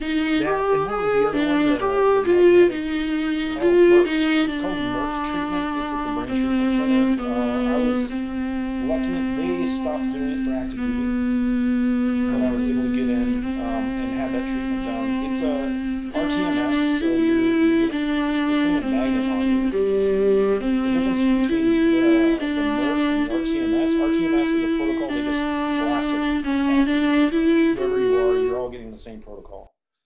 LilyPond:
\new Staff \with { instrumentName = "viola" } { \time 4/4 \tempo 4 = 67 dis'8 g'8 gis'8 d'8 g'8 f'8 dis'4 | f'8 dis'8 d'2 c'4 | b4 c'2. | b2. c'4~ |
c'2 d'4 e'4 | d'4 c'4 g4 c'4 | e'4 d'4 e'2 | d'4. cis'8 d'8 e'8 fis'4 | }